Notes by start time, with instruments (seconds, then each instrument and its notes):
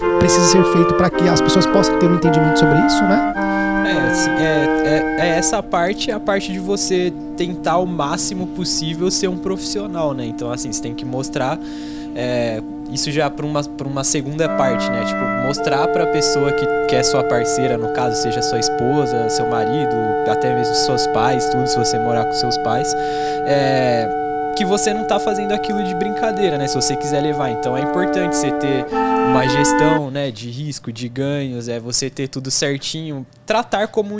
0.00 bassoon F3, clarinet F4, horn A4, flute C5
0.55 flute D5
1.10 bassoon C4, clarinet D#4, horn G4, flute D#5
1.69 horn A4
2.20 bassoon A#3, clarinet D4, horn A#4, flute F5
2.78 bassoon G#3
3.33 bassoon G3, clarinet D#4, flute G5
3.88 bassoon F3
4.47 bassoon D#3
5.55 bassoon A#3, clarinet D4, flute F5
14.42 bassoon G3, flute E5
15.55 bassoon D3, horn A4, flute F5
17.80 flute F#5
27.74 bassoon D4
28.90 bassoon A3, clarinet C4, flute A5
29.44 bassoon B3, clarinet D4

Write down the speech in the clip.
precisa ser feito para que as Não, pessoas possam ter um entendimento sobre isso, né? É, sim, é, é, é essa parte, a parte de você tentar o máximo possível ser um profissional, né? Então, assim, você tem que mostrar. É, isso já para uma, pra uma segunda parte, né? Tipo, mostrar pra pessoa que, que é sua parceira, no caso, seja sua esposa, seu marido, até mesmo seus pais, tudo, se você morar com seus pais. É, que você não está fazendo aquilo de brincadeira, né? Se você quiser levar. Então é importante você ter uma gestão, né, de risco, de ganhos, é você ter tudo certinho, tratar como um